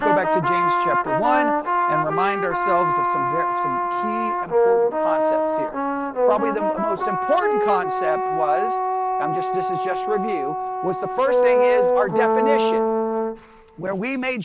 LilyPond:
\new Staff \with { instrumentName = "trombone" } { \time 4/4 \tempo 4 = 144 d'8 dis'8 f'4. dis'8 d'4 | f'4 g'4 f'2~ | f'2~ f'8. ais4 dis'16~ | dis'4.~ dis'16 cis'4 b8 cis'8 dis'16~ |
dis'16 e'8 fis'4 gis'4 fis'4~ fis'16~ | fis'1~ | fis'2. b4~ | b4 a2. | }